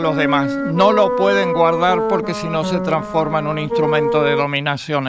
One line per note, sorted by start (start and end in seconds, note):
0.00 0.73 C#4
0.73 1.85 B3
1.87 2.21 A3
2.21 2.58 G#3
2.61 2.96 F#3
2.96 3.68 G#3
3.68 4.42 A#3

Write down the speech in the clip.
los demás. No lo pueden guardar porque si no se transforma en un instrumento de dominación